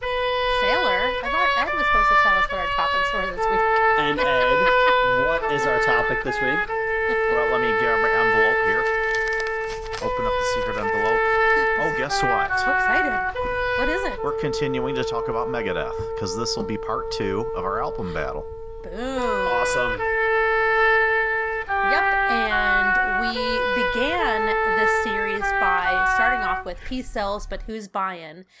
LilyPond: \new Staff \with { instrumentName = "oboe" } { \time 4/4 \tempo 4 = 72 b'4. cis''8 d''4 cis''4 | a'4 b'4. a'4 gis'8 | a'1 | b'4 a'4. g'8 fis'4 |
b'4 a'2.~ | a'2. b'4 | a'2 g'4 fis'4 | b'4 a'4. g'8 fis'4 | }